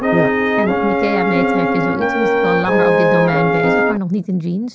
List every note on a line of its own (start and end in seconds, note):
0.00 0.66 C4
0.00 0.67 D#4
0.00 1.98 G#4
0.00 0.66 D#5
0.66 1.33 C#4
0.66 2.67 C#4
0.66 1.98 F5
1.33 1.97 C4
1.97 2.63 A#3
1.97 2.65 A#4
1.97 2.64 G5
2.64 3.31 G#3
2.64 3.33 D#4
2.64 3.30 C5
2.64 3.27 G#5
3.27 3.62 C#4
3.27 3.96 G#4
3.27 3.93 F5
3.62 3.95 C4
3.62 3.95 D#4